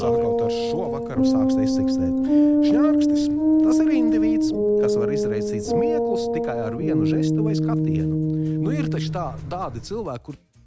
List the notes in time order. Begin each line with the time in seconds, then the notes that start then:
0.00 A#3
1.15 C4
2.26 D4
3.36 D#4
4.52 G#3
5.67 A#3
6.79 D#3